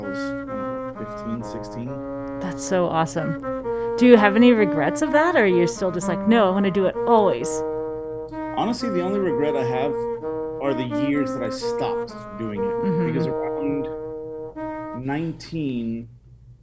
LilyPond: \new Staff \with { instrumentName = "bassoon" } { \time 4/4 \tempo 4 = 128 cis'4 c'4 gis4 gis,4 | cis2~ cis8. cis'8 c'8 ais16~ | ais8. c'4 d'4 dis'4 ais16~ | ais16 gis8 g4 gis4 ais4 dis16~ |
dis4.~ dis16 dis'4 c'4 ais16~ | ais4.~ ais16 dis4 dis'8 d'8 c'16~ | c'8. ais4 gis4 ais4~ ais16 | dis2. dis'4 | }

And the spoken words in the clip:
was, I don't know, what, 15, 16. That's so awesome. Do you have any regrets of that, or are you still just like, no, I want to do it always? Honestly, the only regret I have are the years that I stopped doing it. Mhm. Because around 19,